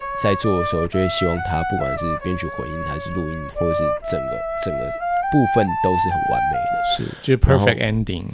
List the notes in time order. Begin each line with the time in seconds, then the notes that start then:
0.00 C#5
0.42 D5
0.92 E5
1.36 F#5
1.80 E5
1.97 D5
2.19 C#5
3.54 D5
4.01 E5
5.00 F5
5.22 G5
5.66 A5
6.10 G5
6.53 F5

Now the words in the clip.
在做的时候就会希望它不管是编曲混音还是录音，或者是整个整个部分都是很完美的。是，就是 perfect ending。